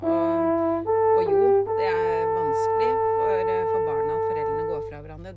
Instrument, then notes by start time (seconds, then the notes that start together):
horn
0.02 E4
0.85 A4
1.26 G4
1.66 A4